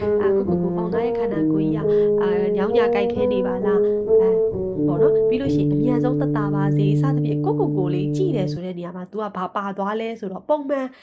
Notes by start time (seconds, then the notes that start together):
0.00 G#3
0.21 G3
0.46 F3
0.92 A#3
1.32 D#3
1.81 G#3
2.70 A#3
3.16 B3
3.60 G#3
4.06 A3
4.52 F#3
4.75 D3
4.95 A3
5.45 D3